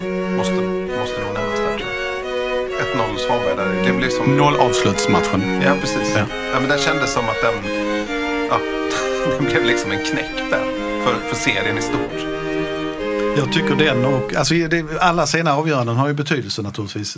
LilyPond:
<<
  \new Staff \with { instrumentName = "violin" } { \time 4/4 \tempo 4 = 134 cis''2 dis''4 e''4 | fis''4 dis''4 e''4 dis''4 | cis''4 b'4 dis''4 f''4 | fis''8 gis''4. fis''4 f''4 |
fis''4 gis''8 fis''8 f''4 dis''4~ | dis''4 f''4 g''2 | f''2. dis''4~ | dis''4 c''4 ais'4 c''4 | }
  \new Staff \with { instrumentName = "violin" } { \time 4/4 ais'2 b'2 | cis''4 b'4 cis''4 b'4 | ais'4 fis'4 b'2 | ais'4 c''4 dis''4 cis''4~ |
cis''4 c''4 ais'2 | c''4 ais'2 c''4~ | c''4 ais'4. gis'8 g'4~ | g'4 gis'4 ais'4 gis'4 | }
  \new Staff \with { instrumentName = "viola" } { \time 4/4 fis'2. gis'4 | fis'1~ | fis'8 cis'8 dis'4 fis'4 gis'4 | cis'4 dis'4 gis'2 |
ais'4 dis'4 d'4 g'4~ | g'4 f'4 dis'2~ | dis'2 d'4 dis'4~ | dis'1 | }
  \new Staff \with { instrumentName = "cello" } { \time 4/4 fis2 b8 ais8 gis4 | ais4 b4 ais4 b4 | fis4 b,4 b8 ais8 gis4 | fis4 gis4 c'4 cis'4 |
ais4 gis4 ais4 dis'4 | c'4 d'4 dis'4 c'4 | gis4 ais4 ais,4 dis4~ | dis4 gis4 g4 gis4 | }
>>